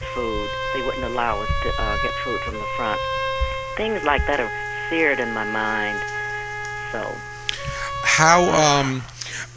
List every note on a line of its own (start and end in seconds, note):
0.00 1.26 C5
1.26 2.52 C#5
2.52 3.78 C5
3.80 7.57 G#4
7.57 8.83 C#5